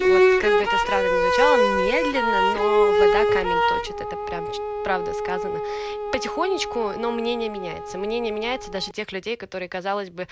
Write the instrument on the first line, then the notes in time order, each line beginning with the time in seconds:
violin
0.00 F#4
0.42 G#4
0.64 A#4
0.85 B4
2.13 A#4
2.57 G#4
3.43 A#4
3.85 G#4